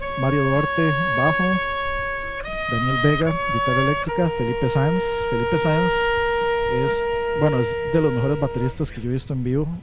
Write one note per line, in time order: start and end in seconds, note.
0.00 2.43 C#5
2.43 3.24 D#5
3.25 4.06 C#5
4.07 8.73 A#4